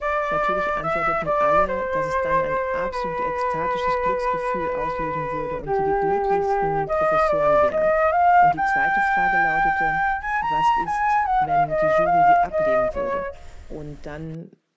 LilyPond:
\new Staff \with { instrumentName = "flute" } { \time 4/4 \tempo 4 = 144 d''2 e''4 d''4 | c''2. b'4~ | b'1~ | b'4. g'2~ g'8~ |
g'8 dis''4 d''4 dis''4 f''8~ | f''8 g''2.~ g''8~ | g''8 gis''8 ais''4 gis''4 fis''8 f''8 | dis''4 f''4 dis''4 cis''4 | }